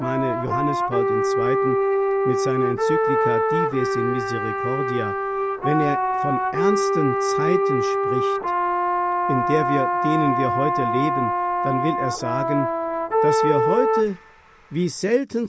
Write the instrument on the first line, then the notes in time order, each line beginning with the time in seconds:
trombone
0.00 E4
0.49 F4
0.91 G4
2.77 A4
3.71 G4
5.61 F#4
6.54 G4
8.42 F4
12.19 E4
13.10 A4